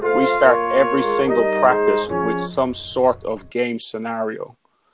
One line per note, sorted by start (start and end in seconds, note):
0.00 0.41 A3
0.00 1.25 F4
0.00 0.41 C5
0.00 0.45 F5
0.41 1.02 A#3
0.41 1.68 A#4
0.41 1.28 C#5
1.02 1.23 G#3
1.24 1.66 G3
1.24 2.07 D#4
1.24 1.66 D#5
1.66 2.08 G#3
1.66 2.51 G#4
1.66 2.08 C5
2.07 2.51 F3
2.07 2.49 C#4
2.07 2.51 C#5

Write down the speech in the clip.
We start every single practice with some sort of game scenario